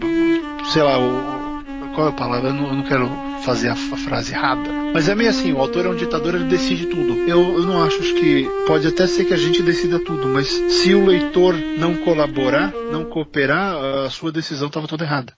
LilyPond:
\new Staff \with { instrumentName = "viola" } { \time 4/4 \tempo 4 = 146 e'4 d'2. | cis'1~ | cis'2~ cis'8 d'4.~ | d'8 c'4 ais2 c'8~ |
c'8 f'2 g'4 f'8~ | f'8 g'4 f'2~ f'8~ | f'8 g'4 f'4. d'8 dis'8~ | dis'2 d'4 ais4 | }